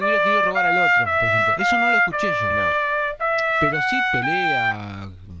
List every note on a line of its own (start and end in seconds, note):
0.00 0.53 D5
0.54 1.05 F5
1.05 1.58 E5
1.58 2.11 F5
2.11 3.17 D5
3.20 3.72 E5
3.72 4.22 F#5
4.22 4.75 G5